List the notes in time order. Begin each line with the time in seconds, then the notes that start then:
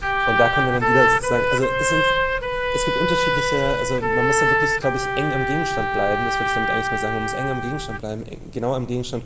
0.01 G4
0.80 A4
1.22 B4
1.61 C5
2.41 B4
4.01 A4
4.81 G4